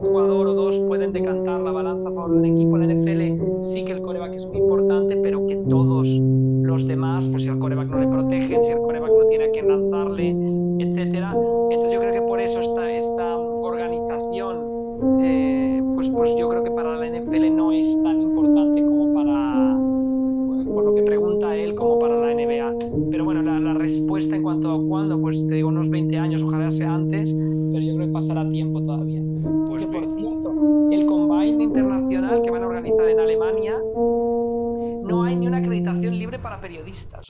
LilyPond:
\new Staff \with { instrumentName = "tuba" } { \time 4/4 \tempo 4 = 53 g4 fis4 e4 fis4 | g4 c2 c'8 ais8 | a8 g8 f4 ais2~ | ais4~ ais16 c'4 ais4 dis'8.~ |
dis'16 d'4 c'4 gis4 ais8.~ | ais16 dis2.~ dis8.~ | dis2 dis'4 d'4 | c'8 ais8 a4 ais4 f4 | }